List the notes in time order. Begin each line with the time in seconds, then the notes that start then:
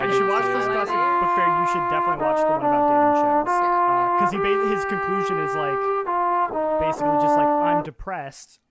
0.00 G4
0.87 F4
2.19 D#4
2.60 D4
3.45 F4
4.33 G4
6.06 F4
6.52 D#4
6.97 D4